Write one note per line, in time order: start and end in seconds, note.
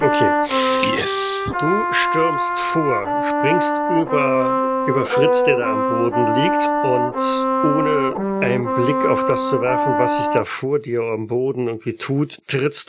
0.00 0.49 D4
0.49 1.00 C4
1.00 1.51 G4
1.53 3.04 F4
3.04 4.05 D4
4.07 5.08 C4
5.10 5.61 B3
5.63 6.10 C4
6.10 7.12 D4
7.13 8.15 C4
8.16 8.63 G3
8.63 9.65 C4
9.67 10.43 D4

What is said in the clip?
Okay. Yes. Du stürmst vor, springst über über Fritz, der da am Boden liegt und ohne einen Blick auf das zu werfen, was sich da vor dir am Boden irgendwie tut, trittst